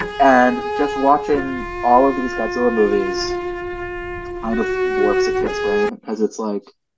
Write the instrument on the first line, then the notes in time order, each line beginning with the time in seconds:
cello
0.00 G#4
1.36 F4
4.52 F#4
5.46 G#4